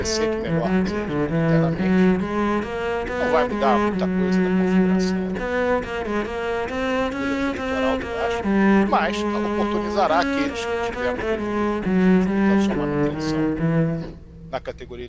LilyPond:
\new Staff \with { instrumentName = "cello" } { \time 4/4 \tempo 4 = 137 a4 e8 fis8 gis8 d8 e4 | fis4 gis4 ais4 b4 | gis4 fis2.~ | fis16 b4 ais8 gis8 ais4 c'8.~ |
c'16 cis'4 c'4 ais4 g8.~ | g16 gis2~ gis8. cis'4 | ais4 b8 a8 gis4 fis4 | g4 d4 dis4 e4 | }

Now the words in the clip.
é sempre melhor ser resolvido internamente. Não vai mudar muita coisa da configuração futura eleitoral do Vasco, mas oportunizará aqueles que tiveram prejuízo no que diz respeito à sua manutenção na categoria